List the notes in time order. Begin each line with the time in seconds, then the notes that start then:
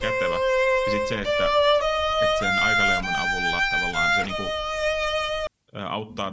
0.00 C5
1.24 D5
1.81 D#5
2.41 F5
3.02 G5
3.93 F5
4.29 D#5